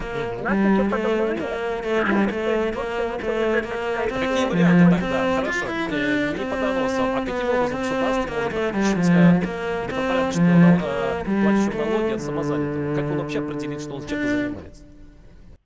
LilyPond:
\new Staff \with { instrumentName = "cello" } { \time 4/4 \tempo 4 = 132 ais4 g4 a4 ais4 | a8 g8 a4 ais4 a4 | ais4 c'4 f4 c'4 | f'8 e'8 d'4 c'2 |
b4 c'4~ c'16 ais8 a8 g8 f16~ | f8. ais4 c'4 f4 ais16~ | ais8. g4 a4 d4~ d16~ | d2. d'4 | }